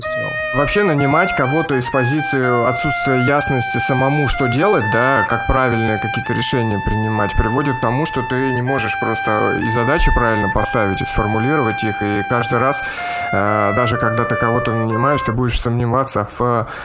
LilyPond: \new Staff \with { instrumentName = "trumpet" } { \time 4/4 \tempo 4 = 125 dis''2 f''4 g''8 gis''16 ais''16 | gis''8 g''8 f''2 g''4~ | g''4 f''8 g''8 a''4 g''4~ | g''4 a''2.~ |
a''2 g''2 | a''2 g''2~ | g''2. f''4 | e''4 d''2 c''4 | }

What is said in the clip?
сделал. Вообще нанимать кого-то из позиции отсутствия ясности самому, что делать, да, как правильные какие-то решения принимать, приводит к тому, что ты не можешь просто и задачи правильно поставить, и сформулировать их, и каждый раз, э, даже когда ты кого-то нанимаешь, ты будешь сомневаться в